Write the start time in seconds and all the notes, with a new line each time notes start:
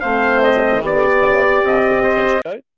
0.00 A3 C4 C5 F5
0.43 D#5
0.81 B3 G4 D5
1.62 C4 D#5
2.03 C5